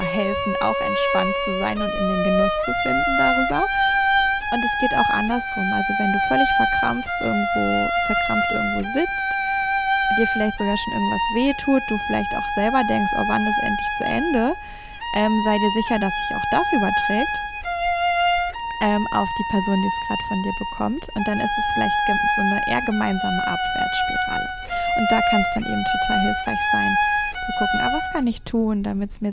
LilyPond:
\new Staff \with { instrumentName = "violin" } { \time 4/4 \tempo 4 = 68 cis''2 dis''4 f''4 | g''4 gis''4 g''2 | f''2 g''2 | ais''4 gis''2.~ |
gis''4 ais''4 gis''2 | f''4 ais''2. | gis''2 fis''2 | f''4 fis''4 gis''4 fis''4 | }